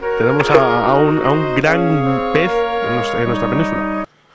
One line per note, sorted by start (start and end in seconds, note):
0.00 0.40 F#4
0.00 1.22 A#4
0.00 0.40 A#4
0.00 0.80 C#5
0.40 0.80 F4
0.40 0.80 G#4
0.80 1.62 D#4
0.80 1.62 F#4
0.80 1.61 D#5
1.22 1.62 C5
1.62 2.02 C#4
1.62 2.43 G#4
1.62 4.05 C#5
1.62 3.23 F5
2.04 2.44 C4
2.44 2.80 A#3
2.44 3.26 A#4
2.80 3.21 G#3
3.23 4.05 G3
3.23 4.05 D#4
3.23 4.05 D#5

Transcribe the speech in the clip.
Tenemos a, a un, a un gran pez en nuestra, en nuestra península.